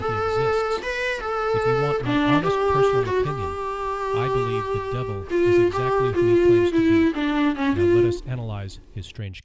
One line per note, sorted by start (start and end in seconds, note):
0.00 0.82 A4
0.82 1.20 B4
1.20 2.01 A4
2.05 2.42 D4
2.42 3.04 G4
3.06 3.24 F#4
3.24 5.28 G4
5.30 5.71 F4
5.72 6.13 G4
6.14 6.72 F4
6.72 7.12 E4
7.14 7.55 D4
7.55 7.76 C#4
7.76 8.16 F4